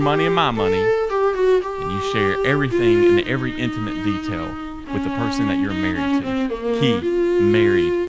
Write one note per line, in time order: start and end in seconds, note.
0.00 0.51 G4
0.56 1.09 A4
1.09 1.34 G4
1.34 1.61 F#4
1.62 2.70 G4
2.71 3.22 F4
3.22 4.84 D#4
4.87 5.68 C#4
5.70 5.95 D#4
5.95 6.22 C#4
6.22 6.49 C4
6.49 7.01 A#3
7.01 8.07 F4